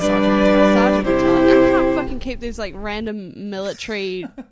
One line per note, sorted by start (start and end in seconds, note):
0.00 1.03 G3
0.00 1.04 D4
0.00 1.02 B4
0.00 1.03 D5
1.02 2.06 C3
1.02 2.08 E4
1.02 2.06 G4
1.02 2.07 C5